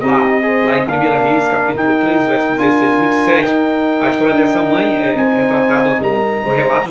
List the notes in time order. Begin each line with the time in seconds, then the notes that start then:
0.00 C4 D#4 G4 D#5
0.42 G#4 C5
0.87 A#3 D4 A#4 F5
1.74 D#4 G5
2.57 D4 F4 G#5
3.41 D#4 G5
4.29 D4
5.14 C4 C5 G#5
5.99 G3 A#4 A#5
6.43 G#3 C5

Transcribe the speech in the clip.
lá, lá em 1 Reis, capítulo 3, verso 16 e 27. A história dessa mãe é retratada no, no relato